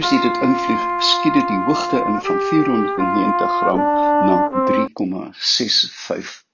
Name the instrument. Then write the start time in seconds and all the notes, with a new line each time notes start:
trombone
0.02 F4
2.23 G4
2.98 F4
3.75 D4
4.50 C4